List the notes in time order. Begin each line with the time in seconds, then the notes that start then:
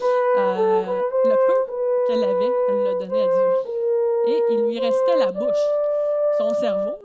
0.00 B4
0.55 A4
0.86 B4
1.11 C5
1.68 B4
3.08 C5
3.65 A#4
4.76 C5
5.34 D5